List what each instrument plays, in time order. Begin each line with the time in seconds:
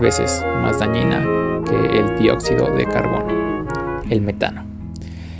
0.00 tuba C#4, trombone G#4, horn C#5, trumpet F5
0.23 tuba C4
0.40 tuba A#3, trombone C#4, horn F4
0.64 tuba G#3
0.80 tuba F#3, horn A#4, trumpet D#5
1.21 tuba G#3, trombone C4, horn G#4
1.42 horn F#4
1.64 tuba A#3, trombone C#4, horn F4, trumpet C#5
2.42 tuba G3, trombone A#3, horn D#4, trumpet D#5
2.64 trumpet C#5
2.84 trombone G#3, tuba G#3, trumpet C5
3.03 tuba F#3
3.24 tuba F3, horn G#4, trumpet C#5
3.44 tuba D#3, horn F#4
3.63 tuba C#3, trombone C#4, horn F4, trumpet A#4
3.85 trumpet B4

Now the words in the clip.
veces más dañina que el dióxido de carbono, el metano.